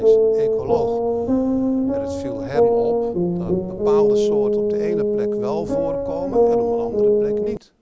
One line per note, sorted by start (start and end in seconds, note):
0.00 0.63 A3
0.67 1.27 A#3
1.27 1.87 C4
1.87 2.50 C#4
2.54 3.14 A#3
3.14 3.46 F3
3.48 3.78 F#3
3.78 5.67 G#3
5.68 6.31 C#4
6.32 6.92 A#3
6.92 7.55 G#3